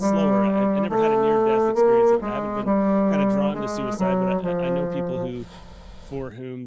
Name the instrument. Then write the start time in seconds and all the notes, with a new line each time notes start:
bassoon
0.00 G3
0.89 A3
1.74 A#3
2.21 G#3
2.64 G3
3.53 G#3
3.98 F#3
4.42 F3